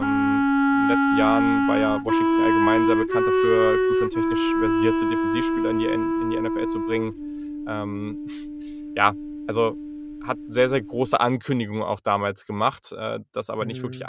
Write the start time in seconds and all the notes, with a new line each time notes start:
0.00 C#4
2.05 E4
3.07 F#4
4.10 E4
7.12 D4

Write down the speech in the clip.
Ähm, in den letzten Jahren war ja Washington allgemein sehr bekannt dafür, gute und technisch versierte Defensivspieler in die, in die NFL zu bringen. Ähm, ja, also hat sehr, sehr große Ankündigungen auch damals gemacht, äh, das aber nicht wirklich Mhm.